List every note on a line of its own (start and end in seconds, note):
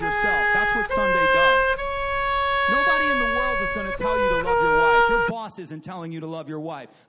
0.00 0.88 G#4
0.89 1.76 C5
1.76 3.97 C#5
3.99 4.44 B4
4.46 5.31 A#4